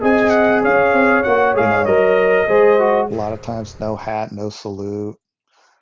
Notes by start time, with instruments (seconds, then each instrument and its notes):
0.00 tuba C4, trombone G#4, horn D#5, trumpet G#5
0.29 trumpet F#5
0.62 tuba C#4, horn C#5, trumpet F5
0.92 tuba C4
1.23 tuba A#3, trombone F#4, trumpet F#5
1.54 tuba G#3, trombone G#4, trumpet F5
1.85 tuba F#3, trombone A#4, trumpet D#5
2.48 tuba G#3, trombone G#4, horn C5
2.79 trombone F#4